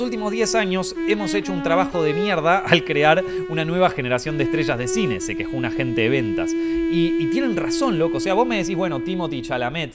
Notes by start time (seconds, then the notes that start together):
0.01 F#4
0.95 E4
1.17 D#4
1.43 C#4
1.92 G#4
2.35 F#4
4.25 E4
4.75 F#4
5.19 E4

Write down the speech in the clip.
últimos 10 años hemos hecho un trabajo de mierda al crear una nueva generación de estrellas de cine, se quejó un agente de ventas. Y, tienen razón, loco. O sea, vos me decís, bueno, Timothy Chalamet,